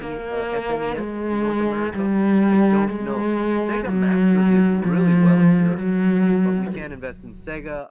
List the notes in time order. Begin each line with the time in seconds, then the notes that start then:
0.00 A#3
0.96 G#3
1.94 G3
2.88 G#3
3.85 F#3
4.84 F3
5.77 F#3